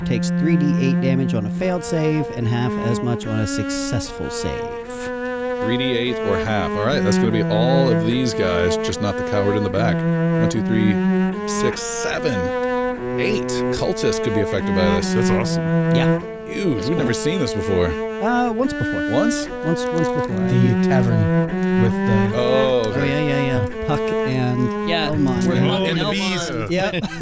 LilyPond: \new Staff \with { instrumentName = "cello" } { \time 4/4 \tempo 4 = 74 f2 ais4 gis4 | cis'4 ais4 b4. a8 | gis8 fis8 e4 a4 b4 | e4 fis4 gis8 ais8 b4 |
b,4 a4 g8 fis8 e4 | a2. d'4 | b4 fis4 e8 fis8 g8 a8 | b4~ b16 a8. gis4 fis4 | }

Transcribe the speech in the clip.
takes 3d8 damage on a failed save and half as much on a successful save. 3d8 or half. All right, that's going to be all of these guys, just not the coward in the back. One, two, three, six, seven, eight cultists could be affected by this. That's awesome. Yeah. Huge. We've never seen this before. Uh, once before. Once? Once, once before. The I, tavern with the. Oh, okay. Oh yeah, yeah, yeah. Puck and Yeah, Elmon. we're yeah. Oh, and the Elmon bees. Yep.